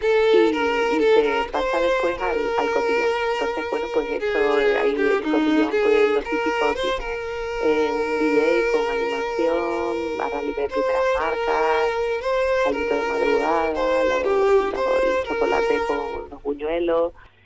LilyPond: \new Staff \with { instrumentName = "violin" } { \time 4/4 \tempo 4 = 118 a'4 ais'4 a'8 ais'8 c''4~ | c''16 ais'2.~ ais'8.~ | ais'16 gis'4. g'8 dis'4 gis'8.~ | gis'16 ais'4 c''8 ais'2~ ais'16~ |
ais'1~ | ais'4 c''4 ais'2 | c''4 ais'2 c''4 | g'4 c''4 ais'2 | }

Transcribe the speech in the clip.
y, se pasa después al, cotillón. Entonces, bueno, pues eso, ahí el cotillón, pues lo típico tiene un DJ con animación, barra libre de primeras marcas, caldito de madrugada, el chocolate con los buñuelos,